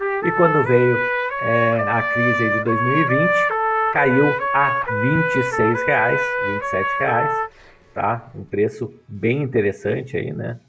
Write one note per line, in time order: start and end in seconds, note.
0.00 0.22 G4
0.22 0.65 A4
0.65 1.30 B4
1.30 1.74 C#5
1.77 2.65 D5
2.66 3.08 C#5
3.08 3.50 D5
3.50 3.94 A4
3.97 4.39 B4
4.39 4.83 C#5
4.86 5.52 B4
5.52 5.73 A4
5.73 6.61 B4
6.61 7.05 C#5
7.06 7.50 A4